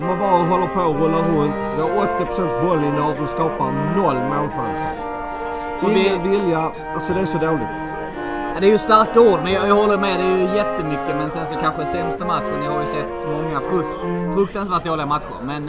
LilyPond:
<<
  \new Staff \with { instrumentName = "flute" } { \time 4/4 \tempo 4 = 133 dis''2 d''4 dis''4 | f''4 d''4 c''4 d''4 | dis''4 f''8 g''16 gis''16 g''4 f''4~ | f''2. g''4~ |
g''2 gis''4 fis''4~ | fis''2 f''4 dis''4 | f''4 fis''4 f''4 dis''4 | f''8 dis''8 cis''4 c''2 | }
  \new Staff \with { instrumentName = "flute" } { \time 4/4 c''2 b'4 ais'4 | c''4 ais'4 g'8 a'8 ais'4~ | ais'4 c''4 ais'2~ | ais'1~ |
ais'1 | gis'4 c''4 cis''4 dis''4 | cis''8 c''8 ais'4 gis'8 ais'8 c''4~ | c''4 ais'2 a'4 | }
  \new Staff \with { instrumentName = "saxophone" } { \time 4/4 g'1 | f'2 dis'4 f'4 | dis'2. d'4~ | d'2. dis'4~ |
dis'2 f'4 dis'4~ | dis'4 gis'2.~ | gis'4 cis'8 dis'8 f'8 g'8 gis'8 fis'8 | f'2 fis'4 f'8 dis'8 | }
  \new Staff \with { instrumentName = "cello" } { \time 4/4 c'2 g2 | a4 ais4 c'4 ais8 gis8 | g4 gis4 dis4 ais4~ | ais2. dis4~ |
dis2 d'4 dis'4 | c'4 gis4 cis'4 c'4 | cis'4 ais8 c'8 cis'4 gis4 | a4 ais4 dis4 f4 | }
>>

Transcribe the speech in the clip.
man bara håller på och rullar runt. Vi har 80% bollinnehav och skapar noll målchanser. Och vi- Ingen vilja, alltså det är så dåligt. Ja, det är ju starka ord, men jag, jag håller med. Det är ju jättemycket. Men sen så kanske sämsta matchen. Jag har ju sett många frus, fruktansvärt dåliga matcher. Men